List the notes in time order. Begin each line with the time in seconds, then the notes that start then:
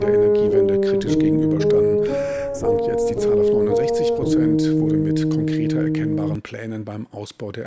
0.00 G#3
0.51 G3
1.06 D#3
1.58 G#3
2.08 C#4
2.63 A#3
3.16 G#3
3.69 A#3
4.22 D#3